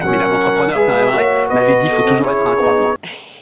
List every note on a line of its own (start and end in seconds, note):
0.00 0.74 F#3
0.00 0.75 C#4
0.00 0.76 A#4
0.00 0.71 F#5
0.71 1.11 G#3
0.71 1.12 G#4
0.71 1.13 B4
0.71 1.46 E5
1.12 1.49 A#3
1.12 2.22 F#4
1.12 1.47 C#5
1.47 2.04 B3
1.47 1.84 B4
1.47 2.23 D#5
1.88 2.22 A4
2.04 2.22 C4
2.22 2.59 C#4
2.22 2.59 E4
2.22 2.96 G#4
2.22 2.96 C#5
2.60 2.96 B3
2.60 2.96 D#4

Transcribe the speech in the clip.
formidable entrepreneur quand même, hein, Ouais. m'avait dit il faut toujours être à un croisement.